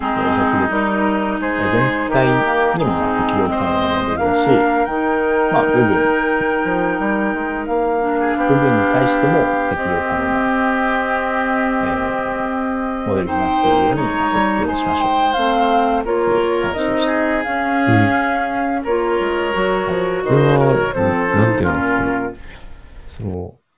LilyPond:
<<
  \new Staff \with { instrumentName = "flute" } { \time 4/4 \tempo 4 = 86 gis'4 ais'4 c''4 ais'4 | gis'4 dis''4 f''4 g''4~ | g''2. f''4~ | f''2 dis''2~ |
dis''2. g''4 | ais''4 gis''8 g''8 f''4 cis''4 | dis''4 f''2 cis''4~ | cis''4 dis''8 cis''8 c''4 ais'4 | }
  \new Staff \with { instrumentName = "oboe" } { \time 4/4 dis'2 gis'4 g'4 | dis'4 c''4 ais'2~ | ais'2.~ ais'8. gis'16 | g'1~ |
g'2. c''4 | cis''4 c''2 ais'4~ | ais'8 gis'2~ gis'8 ais'4~ | ais'4 c''8 ais'8 a'4 f'4 | }
  \new Staff \with { instrumentName = "clarinet" } { \time 4/4 c'4 dis'2~ dis'8 ais8 | c'2 d'4 dis'4~ | dis'2.~ dis'8 d'8~ | d'2 c'2~ |
c'2. dis'4~ | dis'2 c'4 f'4 | dis'4 cis'2 f'4 | fis'2 c'8 cis'16 dis'16 cis'4 | }
  \new Staff \with { instrumentName = "bassoon" } { \time 4/4 gis4 g4 gis4 dis4 | gis,4 gis4 ais4 dis4~ | dis4. f8 g8 gis8 ais4 | b2 c'2~ |
c'2.~ c'8 ais8 | gis8 g8 gis4 a4 ais4 | c'4 cis'2 ais8 gis8 | fis8 f8 dis4 f4 ais,4 | }
>>